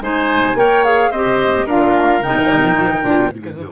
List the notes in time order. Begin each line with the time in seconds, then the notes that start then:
0.00 G#3 D#4 C5 G#5
0.54 A#3 A#4 C#5 G5
0.84 G#4 F5
1.10 C4 G4 C5 D#5
1.66 D4 F4 A#4 F5
2.22 D#4 G5
3.02 D4 F4